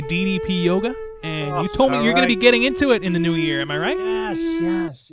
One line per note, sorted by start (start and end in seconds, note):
0.01 1.22 A4
1.22 1.83 G#4
1.85 3.05 F#4
3.05 3.66 E4
3.68 4.28 F#4
4.28 4.88 E4